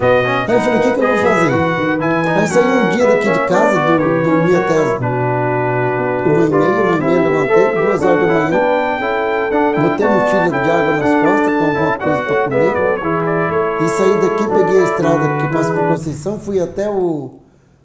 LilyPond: <<
  \new Staff \with { instrumentName = "trumpet" } { \time 4/4 \tempo 4 = 120 dis''4 fis''4 dis''8 e''8 fis''4 | gis''4 fis''4 e''4 d''4 | cis''2 b'2~ | b'4 d''4 e''2 |
fis''4 g''2 fis''8 g''8 | a''4 g''4 fis''8 d''8 a''4 | fis''4 e''8 d''8 cis''8 d''8 cis''4~ | cis''4 d''4 b'2 | }
  \new Staff \with { instrumentName = "horn" } { \time 4/4 fis'4 b'2.~ | b'4 ais'4 b'8 cis''4 b'8~ | b'4 ais'4 fis'2~ | fis'4 b'8 a'8 g'4 c''8 b'8 |
a'4 b'4 a'2 | d''4 a'2. | d''8 cis''8 b'8 a'8 gis'4 a'4~ | a'2. gis'4 | }
  \new Staff \with { instrumentName = "trombone" } { \time 4/4 b8 cis'8 dis'4 gis'4 fis'4 | e'8 dis'8 cis'4 b8 cis'8 d'8 fis'8 | g'8 cis'8 fis'8 e'8 d'2~ | d'4 f'4 e'4 a'8 g'8 |
fis'8 e'8 d'4 e'4 d'8 e'8 | fis'4 e'4 d'4. e'8 | fis'4 b4 e'2~ | e'4 d'8 e'8 fis'4 e'8 d'8 | }
  \new Staff \with { instrumentName = "tuba" } { \time 4/4 b,4 b8 ais8 gis8 fis8 e8 dis8 | e4 fis4 gis8 ais8 b4 | e4 fis4 b,2 | b8 a8 g4 c'8 b8 a4 |
d'8 cis'8 b4 cis'4 d'4 | b4 cis'4 d'4. cis'8 | b8 a8 gis8 fis8 e4 a4 | gis4 fis4 d4 e4 | }
>>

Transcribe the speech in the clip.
Aí eu falei, o que, que eu vou fazer? Aí saí um dia daqui de casa, do, dormi até as uma e meia, uma e meia levantei, duas horas da manhã, botei a mochila de água nas costas com alguma coisa para comer e saí daqui, peguei a estrada que passa por Conceição, fui até o